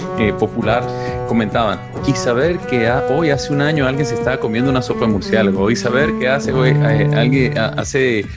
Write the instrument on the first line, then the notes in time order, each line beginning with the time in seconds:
double bass
0.00 F#3
0.64 B2
1.98 F#3
2.60 B3
3.91 A#3
4.56 B3
4.90 A3
5.22 G3
5.85 A3
6.51 D3